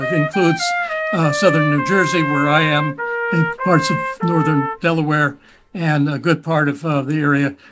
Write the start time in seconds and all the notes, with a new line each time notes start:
0.00 D#5
0.32 G5
0.59 F5
0.88 D#5
1.22 D5
1.77 C5
2.98 A#4
3.58 C5
4.20 A4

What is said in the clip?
It includes uh, southern New Jersey, where I am, parts of northern Delaware, and a good part of uh, the area